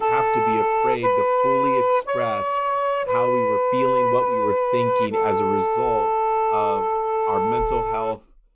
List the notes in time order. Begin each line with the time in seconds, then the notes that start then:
0.00 A4
1.01 B4
2.05 C#5
3.05 B4
5.09 A4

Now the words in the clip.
have to be afraid to fully express how we were feeling, what we were thinking as a result of our mental health